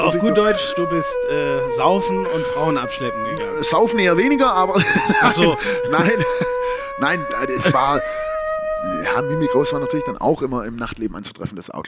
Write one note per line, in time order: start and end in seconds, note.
0.00 0.55 D#5
0.55 1.11 C#5
1.11 1.68 B4
1.68 2.24 A#4
2.24 2.80 B4
2.81 3.37 C#5
3.37 4.50 A#4
4.51 5.63 G#4
5.63 6.76 B4
6.76 7.89 C#5
7.92 9.04 D#5
9.04 10.17 B4